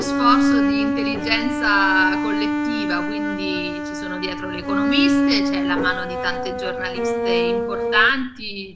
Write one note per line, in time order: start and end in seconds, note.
0.00 1.15 C#4
1.16 4.62 D4
4.62 5.77 C#4
5.80 6.94 B3
6.94 8.10 A#3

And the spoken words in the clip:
sforzo di intelligenza collettiva, quindi ci sono dietro le economiste, c'è la mano di tante giornaliste importanti,